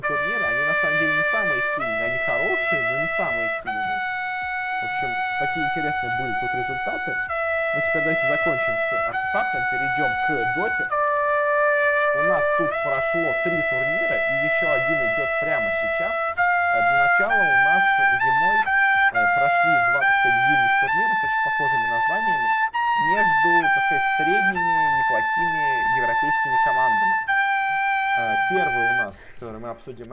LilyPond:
\new Staff \with { instrumentName = "trumpet" } { \time 4/4 \tempo 4 = 66 d''2 e''2 | fis''1 | e''2 fis''2 | d''2 e''2~ |
e''2 f''4 g''4 | a''8 g''8 f''4 g''4 a''4~ | a''4 ais''8 a''8 g''4 a''4~ | a''2 g''2 | }